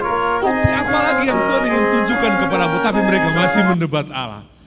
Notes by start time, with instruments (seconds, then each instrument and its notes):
0.00 trombone F4, oboe A#4, trumpet C#5
0.07 tuba A#3
0.41 tuba C4, trombone D#4, oboe G#4, trumpet D#5
0.86 trombone C#4, tuba C#4, trumpet F5
1.06 trombone C4
1.26 tuba F#3, trombone C#4, oboe A#4, trumpet D#5
1.66 tuba G#3, trombone C4, oboe G#4
2.08 tuba C#4, trumpet F5
2.14 trombone C#4
2.32 tuba C4
2.49 tuba A#3, oboe A#4, trumpet G5
2.91 tuba C4, trombone D#4, oboe G#4, trumpet G#5
3.34 trombone C#4, tuba C#4, trumpet F5
3.53 trombone D#4
3.64 trombone F4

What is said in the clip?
Bukti apa lagi yang Tuhan ingin tunjukkan kepadamu, tapi mereka masih mendebat Allah.